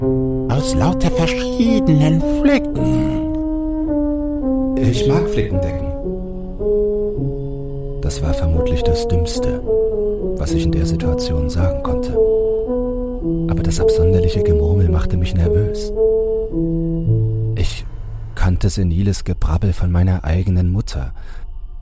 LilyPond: \new Staff \with { instrumentName = "tuba" } { \time 4/4 \tempo 4 = 109 c4 c'4 b4 c'4 | d'4 dis'2 d'4 | c'4 gis4 cis'4 fis4 | gis4 cis2 cis'8 b8 |
ais4 b8 a8 gis8 fis8 e4 | b4 cis'8 b8 a4 b4 | e4 a4 gis4 fis4 | gis4 a4 e4 a,4 | }